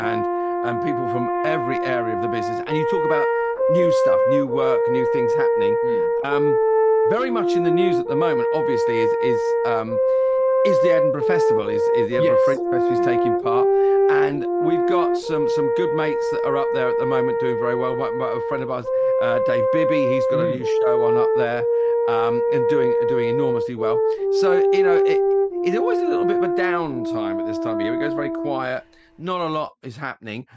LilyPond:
\new Staff \with { instrumentName = "horn" } { \time 4/4 \tempo 4 = 67 f'2. ais'4 | c''4 ais'2 a'4 | f'4 ais'2 c''4~ | c''8 a'8 ais'8 c''8 f'4 g'4 |
f'4 ais'2.~ | ais'4 c''2 a'4 | ais'2~ ais'8 a'8 g'4~ | g'8 f'4. e'2 | }